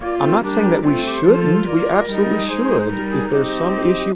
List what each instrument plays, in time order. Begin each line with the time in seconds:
0.00 cello A#3, clarinet A#3, viola F4, flute D5
0.18 cello A3, clarinet C4, flute C5
0.42 cello G3, clarinet D4, viola G4, flute A#4
0.82 cello A3, clarinet C4, viola F4, flute C5
1.06 viola G4
1.23 cello F3, clarinet F4, viola A4
1.64 cello A#3, viola A#4, flute D5
2.06 cello G3, clarinet D#4, flute D#5
2.46 cello G#3, viola G#4, flute C5
2.90 cello G3, flute A#4, viola A#4
3.10 viola G#4
3.29 cello C4, viola G4, flute D#5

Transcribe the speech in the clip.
I'm not saying that we shouldn't. We absolutely should. If there's some issue